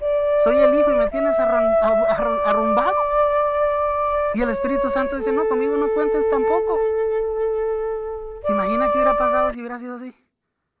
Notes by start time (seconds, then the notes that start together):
0.00 D5
1.11 E5
2.17 D5
4.38 C#5
5.16 A4
8.42 D5